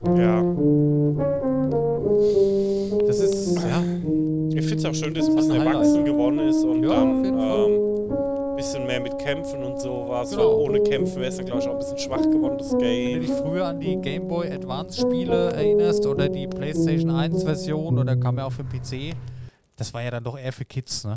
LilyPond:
\new Staff \with { instrumentName = "tuba" } { \time 4/4 \tempo 4 = 104 f4 d4 cis'8 c'8 ais8 gis8 | g4 gis8 g8 f4 dis4~ | dis4 dis'4 d'4 dis'4 | c'4 gis4 cis'2~ |
cis'2 a8 gis8 fis4 | cis'4 dis'8 cis'8 b4 cis'4 | fis2 b8 ais8 gis4 | fis4 e4 fis4 b,4 | }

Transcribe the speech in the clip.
Ja. Das ist, ja, Ich finde es auch schön, dass ein Das bisschen ein Highlight, erwachsen ja. geworden ist und Ja, dann ähm, bisschen mehr mit Kämpfen und sowas. Genau. Weil ohne Kämpfen wäre es dann, glaube ich, auch ein bisschen schwach geworden, das wenn du Game. dich früher an die Game Boy Advance Spiele erinnerst oder die PlayStation 1 Version oder kam ja auch für den PC, das war ja dann doch eher für Kids, ne?